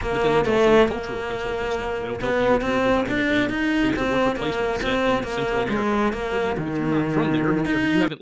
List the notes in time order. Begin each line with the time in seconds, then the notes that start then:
0.01 A#3
0.45 A3
0.88 A#3
2.21 B3
2.61 C4
3.09 D4
3.49 D#4
3.96 C4
4.36 A#3
4.82 C4
5.23 A#3
5.69 G#3
6.12 A#3
6.57 D#3
7.65 D#4